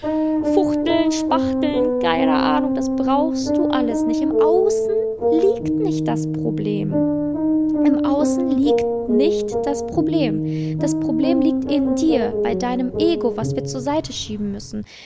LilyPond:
\new Staff \with { instrumentName = "tuba" } { \time 4/4 \tempo 4 = 139 dis'4 d'4 dis'4 c'4 | b4 c'2. | d'4 dis'4 a2 | ais4 dis2. |
d'4 dis'4 d'4 c'4 | ais4 gis4 ais4 dis4~ | dis4 dis'4 c'4 cis'8 c'8 | ais8 gis8 fis4 gis4 cis4 | }